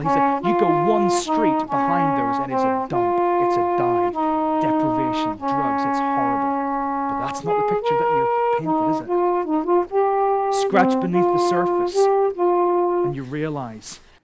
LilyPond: \new Staff \with { instrumentName = "saxophone" } { \time 4/4 \tempo 4 = 146 cis'4 f'2 dis'4 | cis'2 c'4 f'4~ | f'2 dis'2~ | dis'4 cis'2.~ |
cis'2 gis'4 ais'4~ | ais'4 dis'4 f'4 dis'8 f'8 | g'2 c'4 f'4~ | f'4 g'4 f'2 | }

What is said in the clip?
He said, you go one street behind those, and it's a dump, it's a dive, deprivation, drugs. It's horrible. But that's not the picture that you're painted, is it? Scratch beneath the surface, and you realize